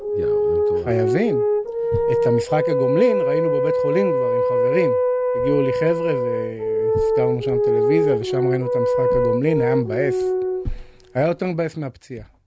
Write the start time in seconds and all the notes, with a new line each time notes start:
0.00 G#4
0.83 F#4
1.22 G#4
1.65 A#4
2.47 B4
6.58 A4
7.39 G#4
8.20 F#4
8.60 B4
9.44 A#4
9.84 F#4